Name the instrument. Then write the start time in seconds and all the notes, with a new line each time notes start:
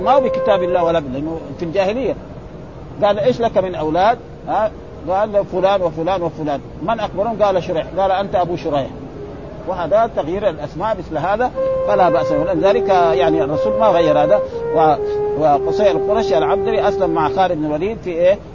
horn
0.00 C5
0.98 A#4
11.54 C5
12.54 G4
13.51 C5
14.51 A#4
14.95 G#4
15.49 G4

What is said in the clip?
ما بكتاب الله ولا لأنه في الجاهلية. قال إيش لك من أولاد؟ ها؟ قال فلان وفلان وفلان. من أكبرهم؟ قال شريح. قال أنت أبو شريح. وهذا تغيير الأسماء مثل هذا فلا بأس ولذلك يعني الرسول ما غير هذا. وقصي القرشي العبدري أسلم مع خالد بن الوليد في إيه؟